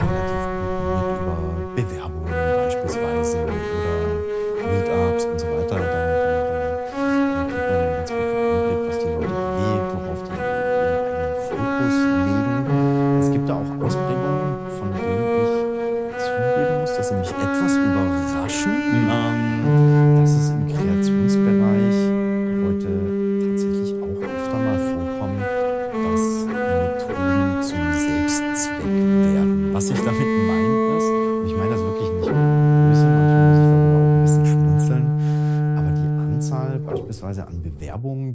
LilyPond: \new Staff \with { instrumentName = "double bass" } { \time 4/4 \tempo 4 = 52 fis2 b8 ais8 gis4 | ais4 b4 cis'8 b8 ais4 | fis4 b4 cis'4 cis4 | fis4 ais4 b4 cis'4 |
d'4 d4 g2~ | g4 c'4 b8 a8 b8 cis'8 | d'4 g4 a2 | d1 | }